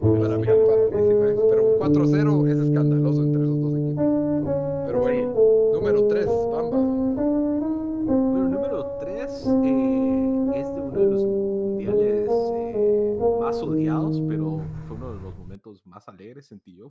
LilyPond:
\new Staff \with { instrumentName = "tuba" } { \time 4/4 \tempo 4 = 132 a,4 a4 gis4 a4 | d1~ | d8. d'4 cis'4 b4 a16~ | a8. gis4 ais4 c'4 d'16~ |
d'8. dis'4 c'4 cis'4~ cis'16~ | cis'8. c'2~ c'16 cis'4 | g2 gis4 ais4 | gis4 ais4 dis2 | }